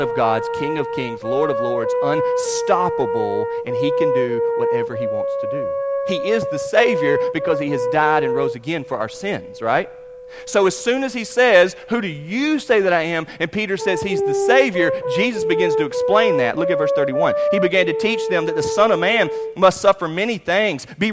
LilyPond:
\new Staff \with { instrumentName = "horn" } { \time 4/4 \tempo 4 = 98 ais'2 cis''4 b'4 | ais'2 b'4 ais'4 | cis''2. b'4 | cis''8 b'8 ais'4 b'2~ |
b'1~ | b'2~ b'8 a'8 g'4 | c''8 b'8 a'4 b'4 cis''4 | d''4 a'2. | }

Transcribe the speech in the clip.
of gods, King of kings, Lord of lords, unstoppable, and He can do whatever He wants to do. He is the Savior because He has died and rose again for our sins, right? So as soon as he says, Who do you say that I am? and Peter says he's the Savior, Jesus begins to explain that. Look at verse 31. He began to teach them that the Son of Man must suffer many things, be